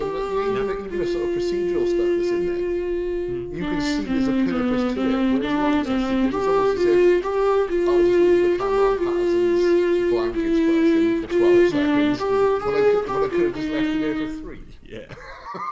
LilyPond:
\new Staff \with { instrumentName = "viola" } { \time 4/4 \tempo 4 = 133 g'2 f'2~ | f'1 | d'4 c'4 b4 c'4 | d'4 c'4 g'4 f'4 |
g'4 f'2 g'4 | f'2. e'4~ | e'4 f'4 d'4 g'4 | gis'4 g'8 f'8 dis'2 | }